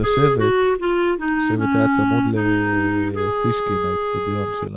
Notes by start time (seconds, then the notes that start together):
0.02 G#4
0.38 F#4
0.79 F4
1.18 D#4
1.57 C#4
2.33 D#4
3.13 G#4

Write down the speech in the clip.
השבט, השבט היה צמוד לאוסישקין, האיצטדיון של